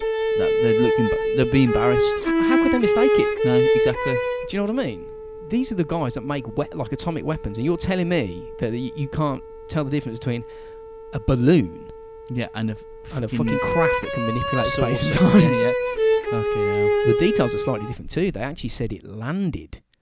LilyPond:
\new Staff \with { instrumentName = "violin" } { \time 4/4 \tempo 4 = 107 a'2. gis'4 | e'4 gis'4 a'4 b'4 | a'1~ | a'1~ |
a'1~ | a'1 | b'4 cis''2 b'4~ | b'8 a'8 gis'2. | }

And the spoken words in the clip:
that they'd look, emba- they'd be embarrassed. H- how could they mistake it? No, exactly. Do you know what I mean? These are the guys that make we- like atomic weapons, and you're telling me that you, you can't tell the difference between a balloon Yeah, and a and a fucking craft that can manipulate space and time. Yeah, yeah. Okay, now. The details are slightly different too. They actually said it landed.